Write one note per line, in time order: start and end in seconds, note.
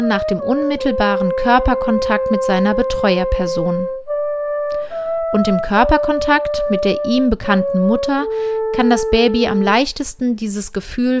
0.00 0.39 D#5
0.39 0.78 C#5
0.78 4.06 C5
4.06 4.88 D5
4.90 5.72 E5
5.72 7.37 D5
7.41 8.18 C#5
8.18 9.83 A4